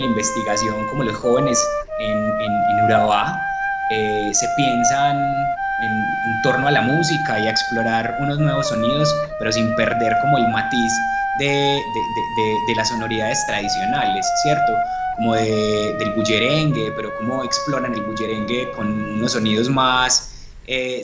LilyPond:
\new Staff \with { instrumentName = "flute" } { \time 4/4 \tempo 4 = 97 c''2 d''4 dis''4 | f''4 g''2 f''4~ | f''4 g''2.~ | g''4 f''8 dis''8 d''4 dis''4 |
f''4 g''4. gis''8 ais''4~ | ais''4 gis''4 fis''4 f''4 | fis''8 f''8 dis''2 cis''4~ | cis''1 | }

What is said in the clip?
la investigación como los jóvenes en, en, Urabá eh, se piensan en, en, torno a la música y a explorar unos nuevos sonidos, pero sin perder como el matiz de, de, de, de las sonoridades tradicionales, ¿cierto? Como del bullerengue, pero cómo exploran el bullerengue con unos sonidos más eh,